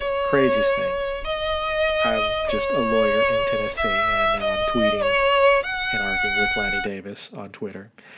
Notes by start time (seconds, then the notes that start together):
0.00 C#5
1.24 D#5
2.49 C#5
3.77 E5
4.39 D#5
5.01 C#5
5.63 F#5